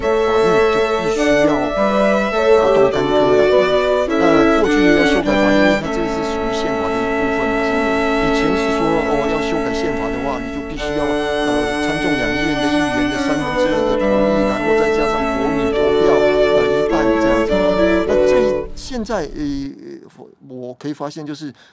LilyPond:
<<
  \new Staff \with { instrumentName = "violin" } { \time 4/4 \tempo 4 = 103 e''2 fis''8 e''4.~ | e''4 d''2 e''4 | fis''4 g''4 e''2~ | e''1~ |
e''2~ e''8 fis''4.~ | fis''1 | e''2. d''4~ | d''4 cis''4 d''4 b'4 | }
  \new Staff \with { instrumentName = "horn" } { \time 4/4 cis''2 d''2 | cis''4 a'4 b'4 a'4~ | a'4 b'4 a'2~ | a'1~ |
a'1~ | a'2. b'4~ | b'4 a'2.~ | a'1 | }
  \new Staff \with { instrumentName = "viola" } { \time 4/4 a'2. b'4 | a'8 g'8 fis'2 e'4 | d'8 cis'8 d'4 cis'2~ | cis'1~ |
cis'2~ cis'8 d'4.~ | d'1~ | d'2 cis'4 fis'4~ | fis'4 e'4 d'8 e'8 fis'4 | }
  \new Staff \with { instrumentName = "bassoon" } { \time 4/4 a2 d'4 g4 | a4 d4 b4 cis'4 | d'4 g4 a2~ | a1~ |
a2~ a8 d4.~ | d4. d'4 cis'8 b8 a8 | g4 a2 d4~ | d4 a4 fis4 d4 | }
>>